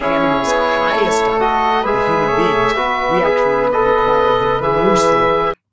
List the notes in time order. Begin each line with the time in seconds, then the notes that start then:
0.00 C#4 E4 G#4 C#5
0.44 B3
0.91 A3 A4
1.39 F#4 D#5
1.82 G#3 G#4 B4 E5
2.27 A3 C#5
2.75 B3 F#4 B4
3.23 G#4
3.71 A4 D#5
4.60 E3 G#4 E5